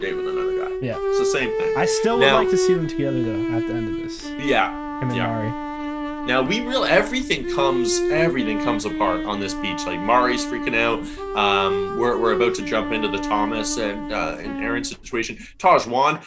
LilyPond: \new Staff \with { instrumentName = "viola" } { \time 4/4 \tempo 4 = 129 fis'2 g'4 a'4~ | a'8 g'8 fis'4 e'2~ | e'4 d'2.~ | d'1 |
f'2 d'4 dis'4 | d'1 | g'2 fis'4 d'4~ | d'2. cis'4 | }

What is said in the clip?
date with another guy Yeah. it's the same thing I still would Now- like to see them together though. At the end of this, yeah him and Yeah. Mari. Now we real everything comes everything comes apart on this beach like mari's freaking out um we're, we're about to jump into the thomas and uh and aaron situation Tahzjuan